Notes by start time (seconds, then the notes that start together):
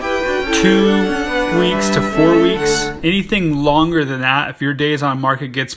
0.00 E4 G4 B4 G5
0.23 D4 F#4
0.41 C#4 E4 A4
0.85 D4 F#5
1.06 C#4
1.27 B3 B4
1.49 A3
1.70 G3 E5
2.11 A3 C#4 A4
2.54 D3 A3 F#5